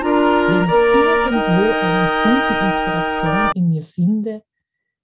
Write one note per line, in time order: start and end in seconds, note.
0.00 0.66 D4
0.00 0.64 F4
0.00 0.67 A#4
0.00 1.28 A#5
0.67 1.33 A#3
0.67 3.52 A#4
0.67 1.30 D5
1.30 3.52 D#4
1.30 3.22 D#5
1.30 3.52 G5
3.24 3.52 D5